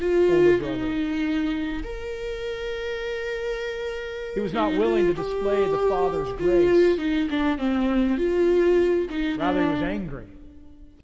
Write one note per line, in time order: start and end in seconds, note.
0.00 0.61 F4
0.61 1.82 D#4
1.83 4.53 A#4
4.53 4.83 D#4
4.84 5.15 F4
5.16 6.37 G4
6.39 6.98 F4
6.98 7.28 D#4
7.30 7.58 D4
7.58 8.17 C4
8.17 9.08 F4
9.09 9.39 D#4
9.39 9.99 D4